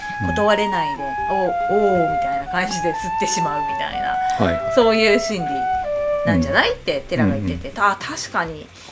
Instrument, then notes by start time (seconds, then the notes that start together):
flute
0.00 G#5
0.47 A#5
0.97 G#5
1.46 F5
2.43 F#5
2.68 G#5
2.92 A5
3.91 F#5
4.37 E5
5.36 F#5
5.84 D5
6.31 C#5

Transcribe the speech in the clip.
断れないで、おおーみたいな感じで吸ってしまうみたいなはいはい。そういう心理なんじゃない、ってテラが言ってて、あ確かに